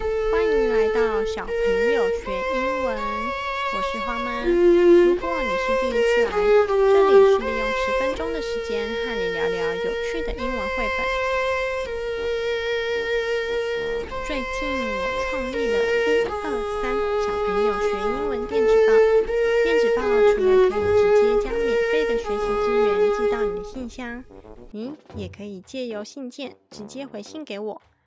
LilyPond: \new Staff \with { instrumentName = "viola" } { \time 4/4 \tempo 4 = 81 a'2 ais'4 c''4 | cis''2 f'4 c''4 | ais'8 gis'8 g'4 c''4 ais'4~ | ais'2 c''2 |
ais'2. c''4~ | c''4 ais'4 gis'2~ | gis'4 a'4 ais'4 gis'8 fis'8 | gis'4 ais'4 gis'2 | }